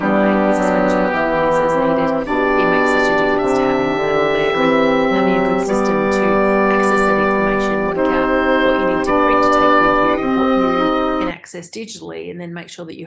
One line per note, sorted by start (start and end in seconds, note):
0.00 0.56 G3
0.00 1.71 B3
0.00 1.11 D4
0.00 2.26 G4
0.56 1.11 F#3
1.11 2.24 E3
1.11 2.24 E4
1.71 2.25 C4
2.25 3.40 B2
2.25 4.51 D4
2.25 11.31 G4
2.25 3.37 D5
3.37 3.95 C3
3.37 5.64 E5
3.95 4.52 D3
4.52 5.08 E3
4.52 5.66 C4
5.09 5.66 F#3
5.66 7.92 G3
5.66 7.92 B3
5.66 7.94 D5
7.93 9.05 C4
7.93 9.06 D#4
7.93 9.06 C5
9.05 10.18 B3
9.05 10.19 D4
9.05 10.16 D5
10.16 10.75 C4
10.16 11.31 C4
10.16 11.29 D#5
10.75 11.31 D#4